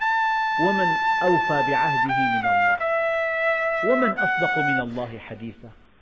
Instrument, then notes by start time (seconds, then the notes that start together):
trumpet
0.00 A5
2.08 G5
2.42 F5
2.79 E5
4.16 F#5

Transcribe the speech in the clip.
ومن أوفى بعهده من الله. ومن أصدق من الله حديثا.